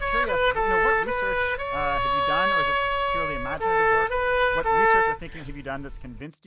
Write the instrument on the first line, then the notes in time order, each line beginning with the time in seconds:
oboe
0.00 C#5
0.27 B4
0.54 A4
1.06 B4
1.58 C#5
3.60 A4
4.10 B4
4.64 A4